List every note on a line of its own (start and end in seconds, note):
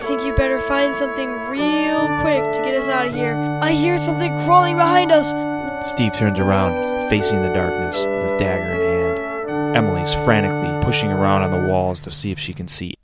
0.00 1.55 A3
0.00 1.56 E4
0.00 6.35 A4
0.00 1.54 C#5
1.57 1.97 F#3
1.57 2.73 D4
1.57 2.34 D5
1.97 2.32 D3
2.32 3.09 A3
2.32 3.12 E5
2.73 3.12 C#4
3.11 4.82 D3
3.11 8.69 D4
3.11 6.38 F#5
4.82 5.59 D4
5.63 6.38 C#4
6.35 7.15 B3
6.35 7.12 B4
6.35 7.15 G5
7.16 7.93 A3
7.16 7.92 F#4
7.16 7.92 F#5
7.92 8.70 G3
7.92 8.66 B4
7.92 9.46 E5
8.66 9.48 A3
8.66 9.42 C#4
8.66 11.74 A4
9.42 11.72 D4
9.42 11.78 F#5
9.48 11.79 D3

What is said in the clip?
think you better find something real quick to get us out of here. I hear something crawling behind us. Steve turns around, facing the darkness with his dagger in hand. Emily's frantically pushing around on the walls to see if she can see